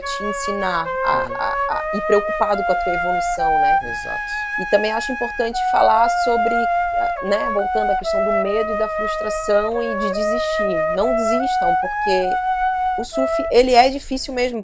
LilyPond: \new Staff \with { instrumentName = "flute" } { \time 4/4 \tempo 4 = 142 cis''2 c''4 cis''4 | dis''2 f''2 | g''4 gis''2.~ | gis''4 fis''4 f''2~ |
f''4 cis''4 fis''4 e''4 | dis''2. cis''4 | dis''2 e''4 fis''4 | gis''4 fis''2 e''4 | }